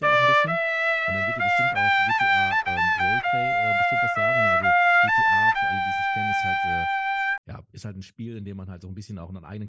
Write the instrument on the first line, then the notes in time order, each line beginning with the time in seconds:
trumpet
0.01 D5
0.47 E5
1.39 F5
1.75 G5
2.09 A5
2.19 G5
2.51 A5
2.65 G5
2.77 A5
2.99 G5
3.23 F5
4.15 E5
4.63 F5
5.07 A5
5.54 G5